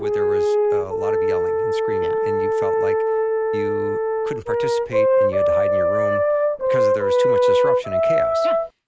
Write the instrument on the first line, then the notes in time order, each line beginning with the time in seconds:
horn
0.00 G#4
0.89 A4
4.46 A#4
4.91 C5
5.32 D5
6.59 C5
6.99 B4
7.84 E5